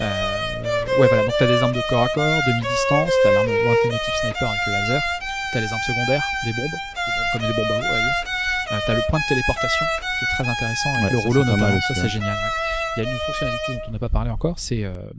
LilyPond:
\new Staff \with { instrumentName = "violin" } { \time 4/4 \tempo 4 = 138 dis''4. d''8 c''4 d''4 | dis''4 f''4 cis''4 c''4 | ais'4 dis''4 f''2 | g''1 |
f''4 dis''4 f''4 fis''4 | dis''4 gis''4 e''4 fis''4 | gis''2 fis''2 | e''2 dis''2 | }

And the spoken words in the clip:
Euh, ouais, voilà. Donc t'as des armes de corps à corps, de mi-distance, t'as l'arme lointaine de type sniper avec le laser, t'as les armes secondaires, les bombes, des bombes comme des bombes à eau, on va dire. Euh, t'as le point de téléportation qui est très intéressant avec Ouais, le ça, rouleau notamment. aussi, ça c'est ouais. génial. Ouais. Il y a une fonctionnalité dont on n'a pas parlé encore, c'est euh,